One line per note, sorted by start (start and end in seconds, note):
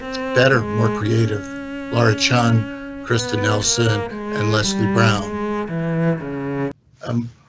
0.00 0.51 C4
0.51 1.02 G#3
1.02 3.08 C#4
3.09 3.61 B3
3.62 4.10 A#3
4.10 4.62 G#3
4.63 5.15 G3
5.16 5.68 G#3
5.68 6.20 E3
6.20 6.71 C#3